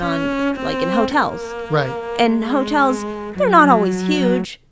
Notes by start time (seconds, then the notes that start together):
0.01 C#4
0.56 C4
1.12 A#3
2.22 G#3
3.35 F#3